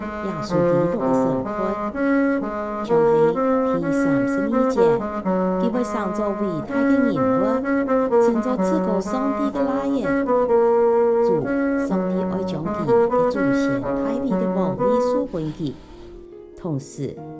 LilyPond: \new Staff \with { instrumentName = "bassoon" } { \time 4/4 \tempo 4 = 126 gis4 f4 c4 gis4 | cis'4 gis4 ais4 c'4 | cis'4. c'8 ais8 gis8 fis4 | gis2 cis'4 c'4 |
cis'8 c'8 ais8 gis8 fis4 gis4 | cis4 cis'8 b8 ais2 | cis'4 fis4. gis8 ais8 b8 | cis'4 cis4 fis4 b4 | }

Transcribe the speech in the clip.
耶稣基督的身份，像系第三十二节，佢会上做伟大的人物。称作至高上帝的来也，主上帝爱将其嘅祖先大卫嘅王位赐给佢，同时